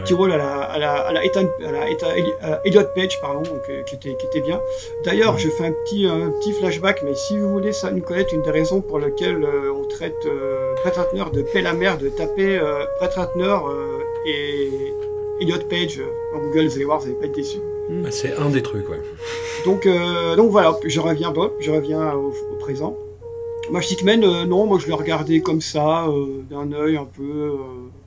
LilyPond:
\new Staff \with { instrumentName = "horn" } { \time 4/4 \tempo 4 = 75 cis''4 c''4 ais'8 c''8 cis''4~ | cis''4 c''4 ais'4. gis'8~ | gis'8 cis''4. c''4 gis'4~ | gis'8 ais'8 c''4 ais'4 gis'8 cis''8~ |
cis''8 c''8 ais'4 gis'2 | ais'4 gis'2. | ais'4 gis'2.~ | gis'4 ais'2 gis'8 fis'8 | }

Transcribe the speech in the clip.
petit rôle à la, à la, à la, Ethan, à la Ethan, à Elliot Page, pardon, donc, euh, qui, était, qui était bien. D'ailleurs, je fais un petit, un petit flashback, mais si vous voulez ça, nous connaître une des raisons pour lesquelles euh, on traite euh, Brett Ratner de paix la mer, de taper euh, Brett Ratner euh, et Elliot Page en Google, vous allez voir, vous n'allez pas être déçus. Mmh. C'est un des trucs, ouais. Donc, euh, donc voilà, je reviens, Bob, je reviens au, au présent. Magic Man, euh, non, moi je l'ai regardé comme ça, euh, d'un œil un peu